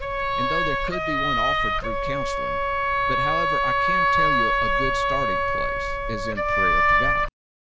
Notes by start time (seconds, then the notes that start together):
0.00 C#5
0.90 D#5
1.82 C#5
6.35 D5